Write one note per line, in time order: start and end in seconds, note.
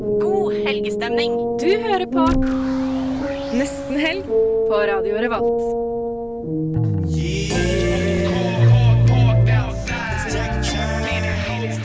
0.00 1.07 G#3
1.07 2.11 A#3
2.11 3.18 C4
3.19 4.27 C#4
4.27 5.34 A3
5.36 6.43 A#3
6.43 7.50 D#3
7.51 8.56 F3
8.56 9.63 A#2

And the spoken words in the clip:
God helgestemning. Du hører på Nesten helg på Radio Revolt.